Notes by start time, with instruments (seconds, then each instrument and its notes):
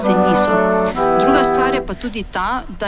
0.00 bassoon G3, clarinet B3, oboe D4, flute B4
0.46 bassoon F#3, clarinet A3, flute A4
0.92 bassoon E3, clarinet B3, oboe E4, flute G4